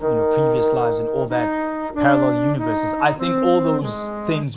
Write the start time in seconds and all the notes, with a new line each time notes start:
0.00 D#3
1.29 D#4
1.94 D4
2.58 D#4
3.18 C4
3.82 G#3